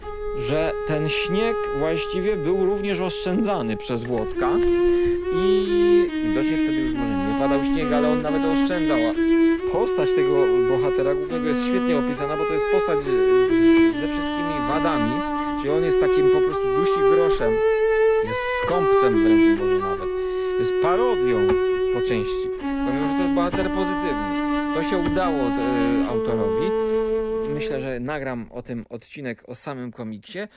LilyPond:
\new Staff \with { instrumentName = "viola" } { \time 4/4 \tempo 4 = 69 gis'1~ | gis'8. fis'16 f'4 fis'8 f'8 dis'4 | cis'4 b8 cis'8 dis'8 e'8 fis'4~ | fis'4 b4 gis'4 fis'8 e'8 |
d'2 fis'4 g'4 | a'4 b'8 g'8 e'8 fis'16 g'16 fis'4~ | fis'2 cis'4 d'4~ | d'4 cis'4 a2 | }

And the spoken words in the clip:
że ten śnieg właściwie był również oszczędzany przez Włodka i widocznie wtedy już może nie padał śnieg, ale on nawet oszczędzał. Postać tego bohatera głównego jest świetnie opisana, bo to jest postać z, ze wszystkimi wadami, czyli on jest takim po prostu dusi groszem, jest skąpcem wręcz może nawet, jest parodią po części, pomimo, że to jest bohater pozytywny. To się udało e, autorowi. Myślę, że nagram o tym odcinek o samym komiksie.